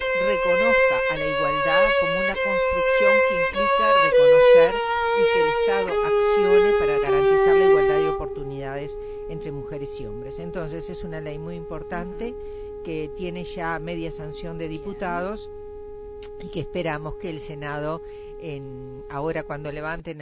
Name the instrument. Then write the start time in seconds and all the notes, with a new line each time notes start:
violin
0.00 C5
1.16 C#5
2.34 C5
3.54 C#5
4.12 B4
4.70 A#4
5.89 G#4
7.06 G4
8.22 G#4